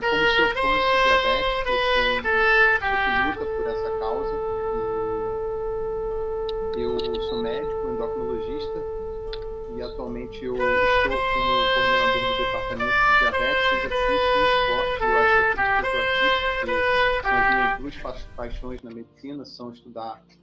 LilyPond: \new Staff \with { instrumentName = "oboe" } { \time 4/4 \tempo 4 = 108 ais'4 c''2 b'4 | a'4 g'4 a'2~ | a'1~ | a'1~ |
a'2. b'4 | c''2. d''4 | c''4 b'2 a'4 | g'8 c''4. b'4 g'4 | }